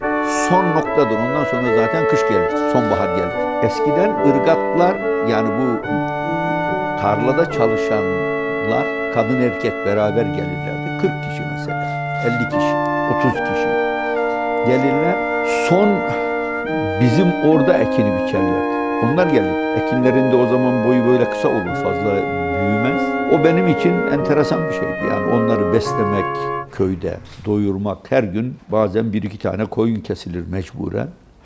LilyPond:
<<
  \new Staff \with { instrumentName = "trumpet" } { \time 4/4 \tempo 4 = 72 d''4 e''2 fis''4~ | fis''4 e''2 fis''4~ | fis''4 e''2. | fis''2 f''4 a''4 |
g''4 f''2. | g''4 gis''2 g''4 | gis''2 f''2~ | f''4 dis''2 cis''4 | }
  \new Staff \with { instrumentName = "horn" } { \time 4/4 a'4. b'8 cis''4 d''4~ | d''4 b'4 a'2~ | a'1~ | a'2. d''4 |
ais'1~ | ais'4 c''4 ais'2 | c''2 gis'2 | ais'2 gis'2 | }
  \new Staff \with { instrumentName = "trombone" } { \time 4/4 fis'4 e'4 a'2 | d'2 cis'4 d'4~ | d'4 cis'2. | d'2. f'4 |
d'1 | dis'2 f'4 dis'4~ | dis'2 cis'2~ | cis'2 c'4 f'4 | }
  \new Staff \with { instrumentName = "tuba" } { \time 4/4 d'4 cis'4 a4 d'8 cis'8 | b8 a8 g4 a4 d8 e8 | fis8 d8 a2. | d2. d'4 |
ais1 | dis'8 d'8 c'4 d'4 dis'4 | gis2 cis4 cis'8 c'8 | ais8 gis8 fis4 gis4 cis4 | }
>>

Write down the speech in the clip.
son noktadır. Ondan sonra zaten kış gelir, sonbahar gelir. Eskiden ırgatlar yani bu tarlada çalışanlar kadın erkek beraber gelirlerdi. 40 kişi mesela, 50 kişi, 30 kişi gelirler. Son bizim orada ekini biçerlerdi. Onlar gelir. Ekinlerin de o zaman boyu böyle kısa olur, fazla büyümez. O benim için enteresan bir şeydi. Yani onları beslemek köyde, doyurmak her gün bazen bir iki tane koyun kesilir mecburen.